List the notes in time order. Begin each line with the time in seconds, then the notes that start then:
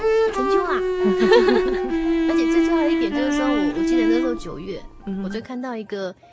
0.00 A4
0.34 G4
0.65 F#4
1.89 E4
3.11 D4
3.75 E4